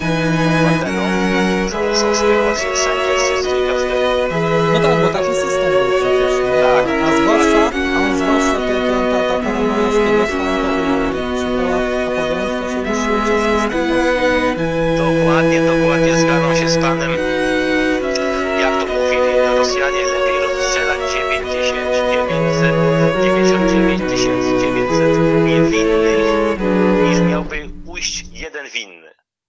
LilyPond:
<<
  \new Staff \with { instrumentName = "violin" } { \time 4/4 \tempo 4 = 70 gis''4 fis''4 e''2 | dis''4 e''4 cis''4 dis''4 | e''4 fis''8 e''8 dis''4 e''4~ | e''4 dis''2 e''4 |
fis''4 gis''2. | fis''4 e''4 dis''4 cis''4 | fis''8 e''8 dis''4 cis''2 | b'2 cis''4 b'4 | }
  \new Staff \with { instrumentName = "violin" } { \time 4/4 b'4 ais'4 b'4 cis''4 | b'2 cis''4. b'8 | ais'8 gis'8 fis'2 gis'4 | fis'2. gis'4 |
b'1~ | b'4. ais'8 b'4 cis''4~ | cis''4 b'2 ais'4 | fis'4 gis'4 a'4 gis'4 | }
  \new Staff \with { instrumentName = "viola" } { \time 4/4 dis'4 cis'4 gis'4 fis'4~ | fis'4 gis'4 fis'2 | e'4 cis'4 b2 | cis'4 b2. |
e'8 dis'8 e'2. | fis'1~ | fis'2 gis'4 fis'8 e'8 | dis'4 e'2 d'4 | }
  \new Staff \with { instrumentName = "cello" } { \time 4/4 e4 fis4 gis4 ais4 | b4 e4 ais4 b4 | cis'4 ais4 b4 gis4 | ais4 b2 gis4 |
b4 e2. | dis'4 cis'4 b4 ais4~ | ais4 b4 e4 fis4 | b,4 e4 a8 gis8 fis8 f8 | }
>>